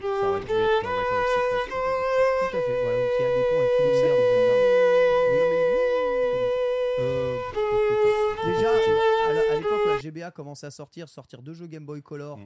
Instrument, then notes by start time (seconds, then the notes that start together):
violin
0.00 G4
0.47 A4
0.84 B4
1.70 C5
2.52 B4
7.54 G#4
8.36 A4
9.62 G#4